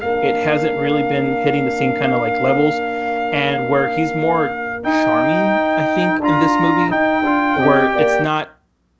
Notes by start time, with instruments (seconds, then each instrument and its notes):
0.00 tuba A#3, trombone D4, horn A#4, trumpet F5
4.83 tuba D#4, trombone D#4, trumpet G5
6.19 tuba D4, trombone F4, trumpet A#5
6.89 trombone D#4, tuba D#4, trumpet G5
7.21 tuba D4, trombone F4
7.55 tuba C4, trombone G4, horn D#5
7.93 tuba A#3, horn D5